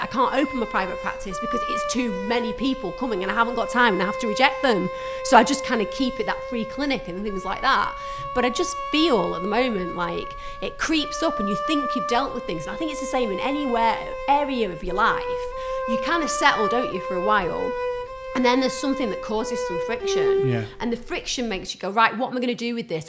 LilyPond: \new Staff \with { instrumentName = "viola" } { \time 4/4 \tempo 4 = 93 c''2 d''4 b'4 | c''1~ | c''2.~ c''16 cis''8.~ | cis''1~ |
cis''4 d''2 c''4~ | c''2. b'4 | c''4 d''4~ d''16 c''8. b'4 | c''2 b'4 g'4 | }